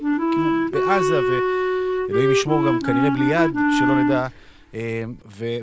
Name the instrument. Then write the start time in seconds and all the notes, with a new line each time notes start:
clarinet
0.00 D4
0.17 E4
0.71 F#4
2.09 G4
2.46 E4
2.80 C#4
3.16 D4
3.33 E4
3.52 D4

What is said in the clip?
כי הוא בעזה, ואלוהים ישמור גם כנראה בלי יד, שלא נדע. אה, ו-